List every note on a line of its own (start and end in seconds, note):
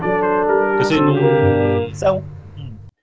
0.00 0.47 F#3
0.00 0.92 D4
0.00 0.69 A4
0.00 0.22 D5
0.22 0.45 C5
0.47 0.93 G3
0.47 0.90 A#4
0.69 0.92 G4
0.90 1.40 D3
0.90 1.16 C4
0.90 1.38 F#4
0.90 1.14 A4
1.15 1.89 A#3
1.15 1.84 G4
1.38 1.86 G2
1.38 1.84 D4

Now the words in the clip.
eh. Kasi nung So, mm,